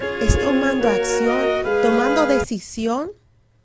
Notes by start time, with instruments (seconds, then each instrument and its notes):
0.00 tuba C#4, cello F4, violin G#4, clarinet C#5
0.44 tuba C4
0.79 tuba A#3, violin A#4
0.86 cello F#4
1.24 clarinet D#5
1.62 tuba G#3, cello G#4, violin B4, clarinet F5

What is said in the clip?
es tomando acción, tomando decisión